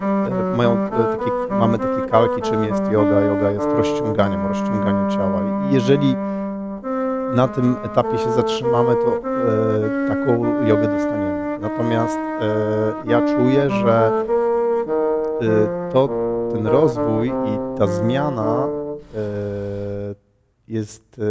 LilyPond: \new Staff \with { instrumentName = "bassoon" } { \time 4/4 \tempo 4 = 101 g8 fis8 g8 a8 b8 g8 c'8 b8 | a8 g8 d'4 d4 g4~ | g2.~ g8 c'8~ | c'8 gis4 a4 ais4 c'8~ |
c'8 cis'4 d'2 dis'8~ | dis'2 d'4 g8 a8 | ais4 dis4 f4 ais,4 | dis8 d8 c4 f4 d4 | }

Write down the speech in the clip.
mają takie, mamy takie kalki, czym jest yoga. Yoga jest rozciąganiem, o rozciąganiu ciała. I jeżeli na tym etapie się zatrzymamy, to taką jogę dostaniemy. Natomiast ja czuję, że to ten rozwój i ta zmiana jest